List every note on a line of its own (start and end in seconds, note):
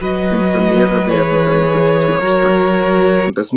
0.00 1.09 F#3
0.00 1.09 F#4
0.00 2.19 B4
0.00 1.09 D#5
1.09 2.19 E3
1.09 2.20 G#4
1.09 3.30 C#5
2.19 3.30 F#3
2.19 3.30 F#4
2.19 3.30 A#4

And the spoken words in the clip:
dann mehrere werden, dann wird es zu abstrakt. Und das okay.